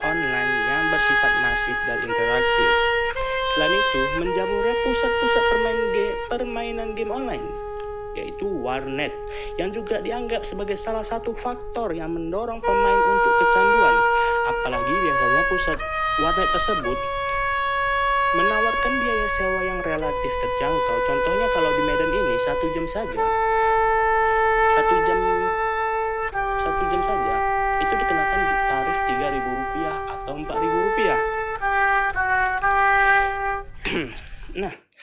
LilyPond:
\new Staff \with { instrumentName = "oboe" } { \time 4/4 \tempo 4 = 57 gis'2 ais'4 c''4 | ais'2 gis'2~ | gis'1 | ais'2 cis''4 dis''4 |
cis''2. b'4~ | b'2 a'2~ | a'4 g'2.~ | g'4 a'4 g'8 fis'8 g'4 | }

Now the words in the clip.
online yang bersifat masif dan interaktif. Selain itu, menjamurnya pusat-pusat permain game, permainan game online, yaitu warnet, yang juga dianggap sebagai salah satu faktor yang mendorong pemain untuk kecanduan. Apalagi biasanya pusat warnet tersebut menawarkan biaya sewa yang relatif terjangkau. Contohnya kalau di Medan ini satu jam saja satu jam satu jam saja itu dikenakan tarif tiga ribu rupiah atau empat ribu rupiah. nah,